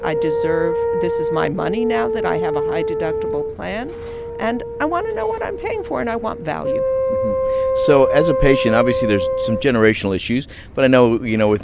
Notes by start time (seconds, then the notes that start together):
0.00 A#4
1.55 A4
3.58 A#4
6.61 C5